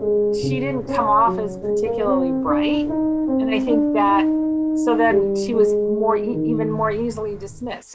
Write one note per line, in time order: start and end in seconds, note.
0.00 0.41 G#3
0.42 0.83 C#3
0.87 1.25 C#4
1.25 1.62 F#3
1.62 1.82 G#3
1.85 2.05 A#3
2.05 2.45 C4
2.46 2.87 D4
2.89 3.27 D#4
3.27 3.67 C4
3.67 4.07 D4
4.07 5.08 D#4
5.10 5.50 G3
5.52 6.32 G#3
6.32 6.72 D#3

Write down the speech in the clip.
she didn't come off as particularly bright. And I think that so then she was more even more easily dismissed.